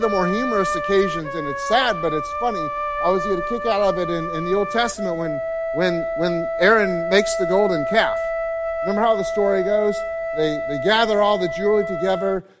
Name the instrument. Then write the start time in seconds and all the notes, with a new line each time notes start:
flute
0.00 D5
1.23 C#5
1.85 D5
4.96 E5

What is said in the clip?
the more humorous occasions, and it's sad, but it's funny, I was getting a kick out of it in, in the Old Testament when, when, when Aaron makes the golden calf. Remember how the story goes? They, they gather all the jewelry together,